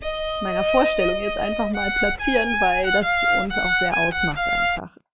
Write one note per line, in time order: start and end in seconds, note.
0.02 1.73 D#5
1.73 2.17 F#5
2.19 2.83 G#5
2.83 3.02 F#5
3.02 3.45 F5
3.50 3.91 F#5
3.91 4.11 G#5
4.11 4.33 F#5
4.35 4.79 F5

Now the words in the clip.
meiner Vorstellung jetzt einfach mal platzieren, weil das uns auch sehr ausmacht einfach.